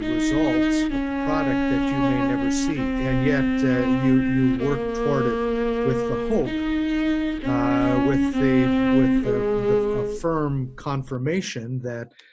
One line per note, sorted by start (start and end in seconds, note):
0.00 0.90 D#4
0.90 2.74 C#4
2.76 4.59 C4
4.59 6.44 A#3
6.46 7.38 D#4
7.43 8.32 C#4
8.32 9.23 C4
9.23 10.15 G#3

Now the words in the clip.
result a product that you may never see and yet uh, you you work toward it with the hope uh, with the with the, the a firm confirmation that